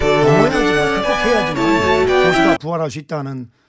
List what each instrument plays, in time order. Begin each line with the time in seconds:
0.00 cello D3, viola F#4, violin A4 D5
0.26 viola G4, violin E5
0.50 cello D4, viola A4, violin D5 F#5
0.78 cello C#4
1.02 cello B3, viola B4, violin G#5
1.54 cello A3, viola E4, violin C#5 A5
1.82 viola F#4
2.06 cello B3, violin D5 G5
2.31 cello C#4, viola E4, violin E5